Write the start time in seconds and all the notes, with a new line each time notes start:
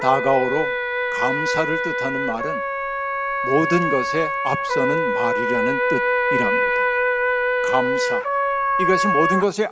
0.00 B4
2.37 C#5
4.69 B4
8.24 C#5